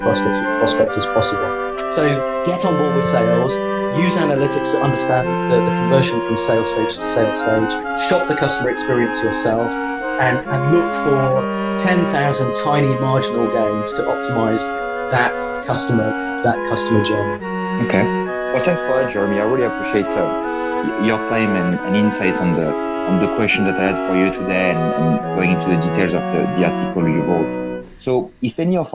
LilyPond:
<<
  \new Staff \with { instrumentName = "clarinet" } { \time 4/4 \tempo 4 = 69 g''4 f''4 e''4 d''4~ | d''4 c''2 cis''4 | dis''8 f''16 fis''16 f''8 fis''8 gis''4 fis''4 | f''4 dis''2. |
f''2 fis''4 gis''4 | ais''4 gis''4. fis''8 e''8 fis''8~ | fis''2 e''4 fis''8 e''8 | dis''4 cis''2 b'4 | }
  \new Staff \with { instrumentName = "saxophone" } { \time 4/4 b'8 c''8 d''4. c''4. | b'4 g'4 a'4 ais'4 | gis'2. ais'8 c''8 | cis''2 c''2 |
cis''2. b'4 | ais'4 dis''4 cis''4 gis'4 | cis''4 b'8 a'8 gis'4 fis'4~ | fis'4 gis'4 fis'8 e'8 dis'4 | }
  \new Staff \with { instrumentName = "clarinet" } { \time 4/4 d'4 g'2 a'4 | g'8 f'8 e'4 f'2 | dis'4 cis'4 dis'4 cis'8 dis'8 | f'8 cis'8 ais'4 gis'2~ |
gis'2 cis'4 f'4 | fis'2 e'8 dis'8 e'4~ | e'4 dis'4 e'4 cis'4 | b2 ais4 fis4 | }
  \new Staff \with { instrumentName = "cello" } { \time 4/4 g8 a8 b4 c'4 f4 | g4 c4 f4 ais4 | c'4 cis'4 c'4 ais4 | gis4 g4 gis2 |
cis'4 b4 ais4 gis4 | fis4 b4 cis'4. b8 | a4 b4 cis'4 ais4 | b4 e4 fis4 b,4 | }
>>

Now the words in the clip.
prospects, prospects as possible. So get on board with sales, use analytics to understand the, the conversion from sales stage to sales stage, shop the customer experience yourself, and, and look for 10,000 tiny marginal gains to optimize that customer, that customer journey. Okay. Well, thanks for that, Jeremy. I really appreciate uh, your time and, and insight on the on the question that I had for you today and, and going into the details of the, the article you wrote. So if any of